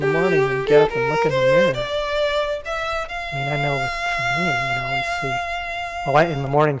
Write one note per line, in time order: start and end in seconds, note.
0.01 0.66 G4
0.66 0.88 A4
0.89 1.29 A#4
1.29 1.73 C5
1.74 2.61 D5
2.65 3.08 E5
3.08 6.56 F5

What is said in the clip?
the morning when you get up and look in the mirror? I mean, I know with for me, you know, we see. Well, I, in the morning